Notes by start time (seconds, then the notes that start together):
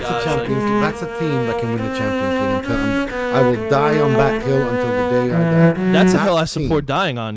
0.00 A#3
0.47 G#3
0.90 A#3
1.78 C4
2.64 C#4
3.10 B3
3.54 A3
4.41 B3
5.31 E3
5.76 F#3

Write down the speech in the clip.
that's gosh, a like, Champions. that's a team that can win the Champions League. I'm telling. I'm, will die on that hill until the day I die. that's a That hill I team- support dying on.